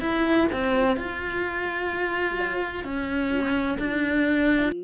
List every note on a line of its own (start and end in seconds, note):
0.00 0.47 E4
0.52 0.96 C4
0.96 2.84 F4
2.84 3.78 C#4
3.78 4.72 D4